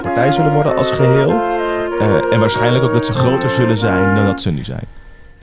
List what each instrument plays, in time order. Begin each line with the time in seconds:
0.00 bassoon C#4, clarinet F4, oboe G#4, flute F5
0.34 oboe A#4
0.62 bassoon C4, clarinet F#4, flute D#5
0.68 oboe A4
0.96 bassoon A#3, oboe A#4
1.26 bassoon A3, clarinet F4, oboe C5, flute F5
1.57 flute D#5
1.89 bassoon A#3, oboe A#4, flute C#5
2.19 flute C5
2.50 bassoon D#3, clarinet F#4, flute C#5
2.81 clarinet D#4
3.14 bassoon F3, clarinet C4, oboe A4, flute C5
3.46 clarinet C#4
3.61 clarinet D#4
3.74 bassoon A#2, clarinet C#4, oboe F4, flute A#4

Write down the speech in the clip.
partij zullen worden als geheel. Uh, en waarschijnlijk ook dat ze groter zullen zijn dan dat ze nu zijn.